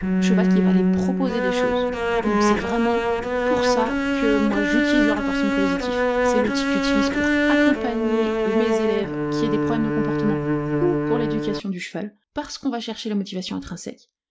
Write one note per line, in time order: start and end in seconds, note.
0.01 1.28 F#3
1.28 1.93 B3
1.93 2.23 A#3
2.23 2.55 G#3
2.60 3.23 A#3
3.23 3.87 B3
3.87 4.51 C#4
4.53 5.17 D4
5.17 5.79 C#4
5.79 6.44 B3
6.47 7.12 C#4
7.13 7.74 D4
7.74 9.03 A3
9.04 11.60 D3